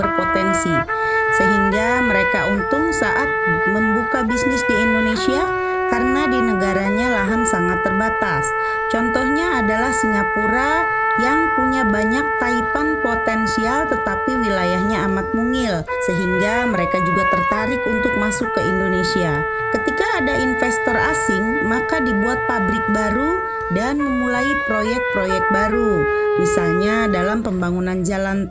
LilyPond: \new Staff \with { instrumentName = "trumpet" } { \time 4/4 \tempo 4 = 70 e'4 a'4 b'4 a'4~ | a'4 b'4 fis'2 | b'8 a'2.~ a'8~ | a'1~ |
a'2~ a'8 b'4 cis''8~ | cis''8 b'4 a'2~ a'8~ | a'1 | cis''4 b'8 a'8 gis'2 | }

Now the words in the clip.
berpotensi, sehingga mereka untung saat membuka bisnis di Indonesia karena di negaranya lahan sangat terbatas. Contohnya adalah Singapura yang punya banyak taipan potensial tetapi wilayahnya amat mungil sehingga mereka juga tertarik untuk masuk ke Indonesia. Ketika ada investor asing, maka dibuat pabrik baru dan memulai proyek-proyek baru, misalnya dalam pembangunan jalan